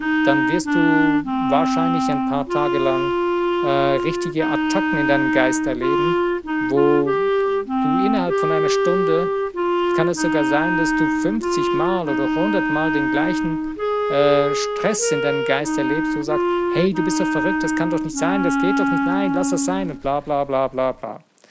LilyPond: \new Staff \with { instrumentName = "clarinet" } { \time 4/4 \tempo 4 = 96 dis'4 d'4 c'2 | f'2. dis'4~ | dis'4~ dis'16 f'4 dis'8 f'8 g'8.~ | g'16 c'4 g'2 f'8.~ |
f'16 dis'2 f'4 dis'8.~ | dis'2 gis'2 | ais'4 dis'4 f'4 dis'4~ | dis'4 cis'2. | }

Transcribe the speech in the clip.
dann wirst du wahrscheinlich ein paar Tage lang äh, richtige Attacken in deinem Geist erleben, wo du innerhalb von einer Stunde kann es sogar sein, dass du 50 Mal oder 100 Mal den gleichen äh, Stress in deinem Geist erlebst, wo du sagst, hey, du bist doch verrückt, das kann doch nicht sein, das geht doch nicht, nein, lass das sein und bla bla bla bla bla.